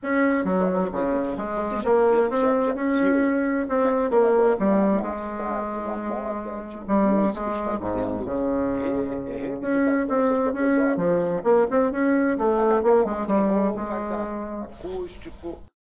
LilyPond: \new Staff \with { instrumentName = "bassoon" } { \time 4/4 \tempo 4 = 131 cis'4 fis4 cis4 gis4 | ais4 c'4 cis'2 | c'4 ais4 g4 gis4~ | gis2. g4 |
gis4 gis,4 cis2~ | cis4 cis'4 c'4 cis'4 | f4 ais8 c'8 cis'4 a4 | ais8 gis8 g4 gis2 | }